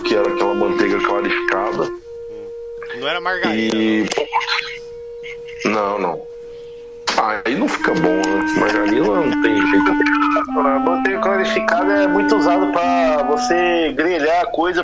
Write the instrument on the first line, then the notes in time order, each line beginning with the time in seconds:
clarinet
0.00 F4
1.98 A#4
7.78 D#4
9.10 D4
10.46 C4
11.12 A3
11.77 D4
12.81 C4
13.14 B3